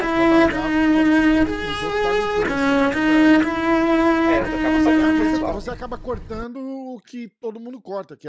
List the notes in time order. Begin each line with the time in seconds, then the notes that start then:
0.00 E4
0.51 D#4
1.45 G#4
2.48 C#4
2.92 D#4
3.43 E4
4.45 D#4